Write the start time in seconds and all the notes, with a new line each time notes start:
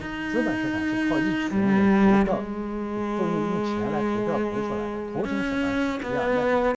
0.00 D#4
1.51 G3
2.26 G#3
5.24 C#4
6.02 B3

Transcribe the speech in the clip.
资本市场是靠一群人投票，就作用用钱来投票投出来的，投成什么样？那